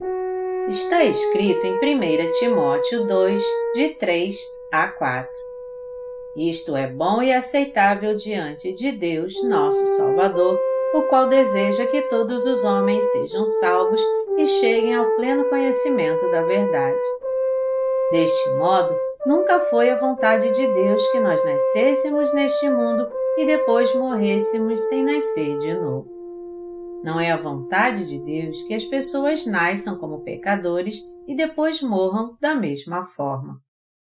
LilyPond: \new Staff \with { instrumentName = "horn" } { \time 4/4 \tempo 4 = 61 fis'4 gis'8 ais'8 b'4 ais'4 | b'1~ | b'4. g'4 c''4.~ | c''8 b'4 a'4 g'8 a'8 b'8~ |
b'4. c''2 d''8~ | d''8 c''2 d''4 c''8~ | c''8 a'2 f'4.~ | f'1 | }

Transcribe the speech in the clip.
Está escrito em 1 Timóteo 2, de 3 a 4. Isto é bom e aceitável diante de Deus, nosso Salvador, o qual deseja que todos os homens sejam salvos e cheguem ao pleno conhecimento da verdade. Deste modo, nunca foi a vontade de Deus que nós nascêssemos neste mundo e depois morrêssemos sem nascer de novo. Não é a vontade de Deus que as pessoas nasçam como pecadores e depois morram da mesma forma.